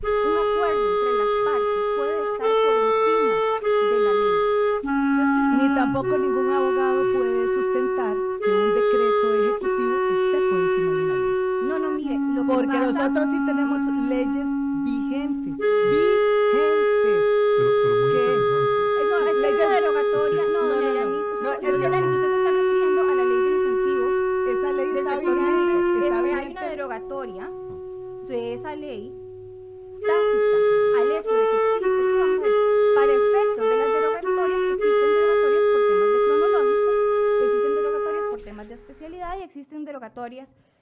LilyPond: \new Staff \with { instrumentName = "clarinet" } { \time 4/4 \tempo 4 = 50 gis'2 a'4 gis'4 | cis'4 fis'2 gis'4 | fis'2 cis'2~ | cis'4 gis'2.~ |
gis'2 fis'2~ | fis'4 f'4 fis'2~ | fis'4 gis'4 a'8 fis'8 gis'4 | a'8 fis'8 gis'2. | }